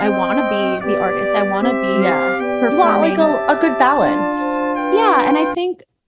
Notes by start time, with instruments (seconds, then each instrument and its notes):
0.00 tuba C4, trombone C4, horn D#5, trumpet G5
0.80 tuba B3, trombone G4, trumpet D5, horn D5
1.59 tuba C4, horn C5, trumpet E5
2.00 trumpet F5
2.38 tuba B3, horn D5, trumpet G5
3.14 tuba C#4, horn E5, trumpet A5
3.96 tuba D4, trombone F4, horn D5
4.38 horn C5
4.75 horn B4, trumpet G5